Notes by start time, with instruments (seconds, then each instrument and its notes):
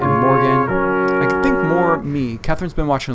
0.00 tuba C#3, trombone F4, horn G#4, trumpet C#5
0.67 tuba F#3, trombone C#4, horn F#4, trumpet A#4